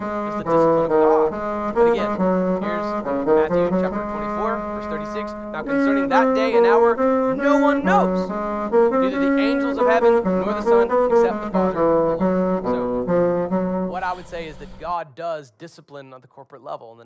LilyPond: \new Staff \with { instrumentName = "bassoon" } { \time 4/4 \tempo 4 = 138 gis4 e4 dis4 gis4 | ais8 gis8 fis4 gis4 cis8 dis8 | f8 fis8 gis2.~ | gis4 cis'4 c'4 ais4 |
c'4 cis'4 fis4 gis4 | ais8 c'8 cis'4. b8 ais8 fis8 | gis8 ais8 b8 ais8 gis8 fis8 e4 | fis4 b,4 f4 fis4 | }